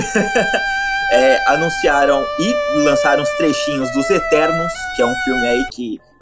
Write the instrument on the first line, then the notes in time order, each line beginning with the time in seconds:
violin
0.00 G5
1.90 D5
3.81 E5
4.74 F#5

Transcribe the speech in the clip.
É, anunciaram e lançaram os trechinhos dos Eternos, que é um filme aí que